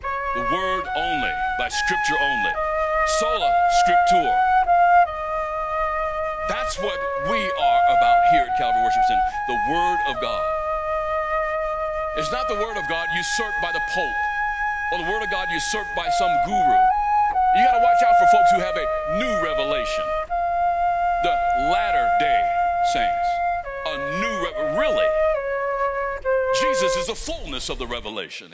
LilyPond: \new Staff \with { instrumentName = "flute" } { \time 4/4 \tempo 4 = 71 cis''4 fis''4 gis''4 dis''4 | f''4 fis''8 f''8 dis''2 | cis''4 f''4 fis''4 gis''4 | dis''2. gis''4~ |
gis''2. f''8 fis''8 | gis''8 fis''8 f''4 dis''2 | f''1 | cis''4 dis''4 cis''4 c''4 | }